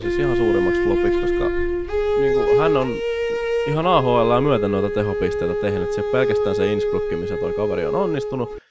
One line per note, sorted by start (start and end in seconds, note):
0.02 1.88 F4
1.88 2.83 G#4
2.83 3.78 A#4
3.81 8.58 G#4